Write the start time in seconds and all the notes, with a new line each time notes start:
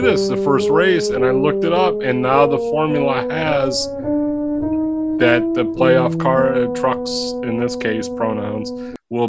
0.00 G3
0.57 G#3
1.15 G3
1.72 G#3
2.31 A#3
2.87 B3
3.45 C#4
4.03 D4
4.61 D#4
5.18 E4
5.76 E3
6.34 B3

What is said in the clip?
this the first race, and I looked it up, and now the formula has that the playoff car trucks in this case pronouns will